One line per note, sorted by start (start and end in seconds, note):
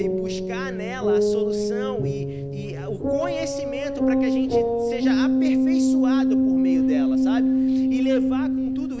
0.00 1.00 F#3
1.00 1.99 G#3
1.99 2.99 C#3
3.03 3.98 C#4
3.98 4.48 C4
4.50 5.00 A#3
5.00 8.99 C4